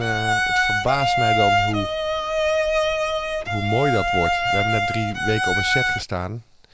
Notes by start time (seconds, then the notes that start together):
0.00 F#5
0.87 F5
1.73 D#5
3.45 F5
5.14 F#5